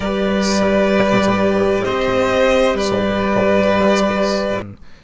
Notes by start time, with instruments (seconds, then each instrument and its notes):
0.00 cello G3, viola G4, violin B4 D5
1.84 cello C4, violin C5 D#5
2.73 cello G3, violin B4 D5